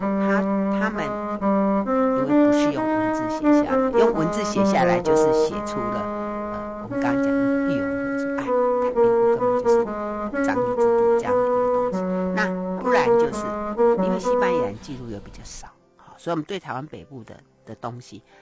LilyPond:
\new Staff \with { instrumentName = "bassoon" } { \time 4/4 \tempo 4 = 131 g2 gis4 g4 | c'4 d'4 dis'4. d'8 | c'8 ais8 gis4 g8 f8 dis4 | gis2. cis'4~ |
cis'2~ cis'8 b4 ais8~ | ais8 b8 ais8 gis4 cis'8 b8 ais8~ | ais8 b4. fis2 | b8 ais8 gis4 ais8 fis8 b4 | }